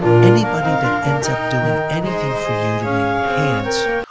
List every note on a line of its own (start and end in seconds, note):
0.00 0.42 A#2
0.00 0.60 D4
0.00 0.40 F4
0.00 0.41 A#4
0.40 0.60 A#3
0.40 2.01 A#4
0.40 1.20 F5
0.60 0.80 C4
0.60 0.83 D#4
0.81 1.01 D4
0.81 1.01 F4
1.01 1.21 A#3
1.01 1.21 D4
1.20 1.62 D#4
1.20 2.44 D#4
1.20 2.01 G5
1.62 2.02 D#3
2.03 2.83 G#3
2.03 2.82 C5
2.03 2.83 D#5
2.44 3.64 G#4
2.82 3.23 C#4
2.82 4.03 C#5
2.82 3.63 F5
3.25 3.84 C4
3.63 4.04 A#4
3.63 4.03 G5
3.84 4.04 A#3